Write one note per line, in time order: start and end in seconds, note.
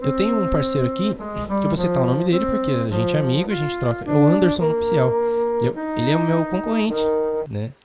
0.00 1.14 C4
1.18 1.47 G#3
1.48 1.76 G3
1.76 2.30 F3
2.30 2.88 C4
2.90 3.47 F3
3.48 4.05 F4
4.05 4.59 D4
4.59 5.74 A#3
5.74 6.88 D#4
6.88 7.45 D#3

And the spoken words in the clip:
Eu tenho um parceiro aqui, que eu vou citar o nome dele, porque a gente é amigo, a gente troca. É o Anderson Nupcial. Ele é, ele é o meu concorrente, né?